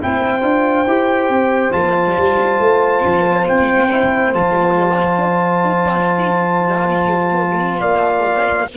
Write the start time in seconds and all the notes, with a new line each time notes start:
0.00 C4 E4 C5 G5
0.41 D4 F4
0.86 E4 G4
1.29 C4
1.71 F3 F4 A5
2.17 G3
2.59 A3
3.04 F3
3.48 C4 G5
3.91 E4
4.32 F3 F4 A5
7.79 A#3 D5 F5